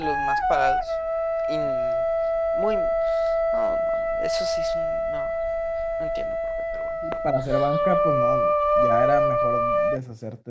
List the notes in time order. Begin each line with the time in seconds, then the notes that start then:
0.00 G#5
0.40 F#5
0.80 E5
7.48 D5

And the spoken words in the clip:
los más pagados. Y muy... No, no, no, eso sí es un... No, no entiendo por qué, pero bueno. para hacer banca, pues no, ya era mejor deshacerte